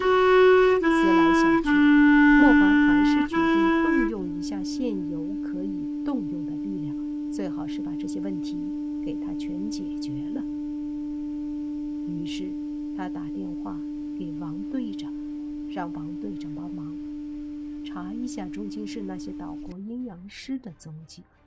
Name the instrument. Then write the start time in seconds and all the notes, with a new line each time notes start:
clarinet
0.00 F#4
0.80 E4
1.63 D4
3.31 E4
4.11 D4